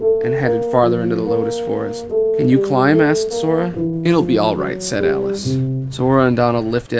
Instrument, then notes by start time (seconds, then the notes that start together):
tuba
0.00 A3
0.43 A#3
0.82 F3
1.25 A#3
2.10 A3
2.50 G3
2.91 A3
3.30 A#3
3.75 E3
4.17 F3
4.55 F#3
4.98 G3
5.44 C3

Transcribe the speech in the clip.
and headed farther into the Lotus Forest. Can you climb? asked Sora. It'll be all right, said Alice. Sora and Donald lifted